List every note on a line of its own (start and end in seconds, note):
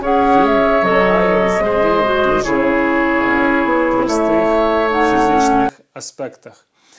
0.00 0.81 C#4
0.00 0.83 G#4
0.00 1.63 C#5
0.00 0.45 F#5
0.45 0.84 E5
0.82 1.59 F#3
0.82 1.61 A4
0.82 2.43 D#5
1.59 2.41 G#3
1.59 2.02 G#4
1.59 2.43 C5
2.03 2.43 F#4
2.43 3.26 C#3
2.43 4.87 E4
2.43 4.06 G#4
2.43 4.05 C#5
3.26 3.64 C#4
3.64 4.05 B3
4.07 5.69 A3
4.07 5.69 C#5
4.07 4.89 E5
4.89 5.28 D#4
4.89 5.69 F#5
5.28 5.68 C#4